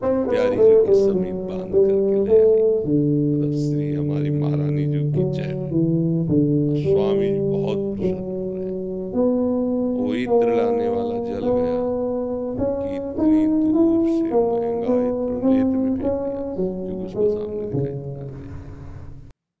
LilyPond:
\new Staff \with { instrumentName = "tuba" } { \time 4/4 \tempo 4 = 105 c'8 b8 a8 g8 fis4 g4 | a4 d2.~ | d4 fis4 e4 d4 | g2 fis2 |
b2 ais2 | b2 cis'4 dis'4 | e'4 ais4 b4 c'4 | cis'4 fis4 gis4 cis4 | }